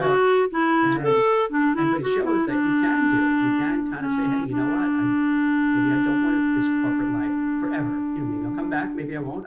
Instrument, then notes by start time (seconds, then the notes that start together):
clarinet
0.00 F#4
0.50 E4
1.01 A4
1.50 D4
1.74 E4
2.00 F#4
2.23 E4
2.47 D4
3.97 C#4
4.49 D4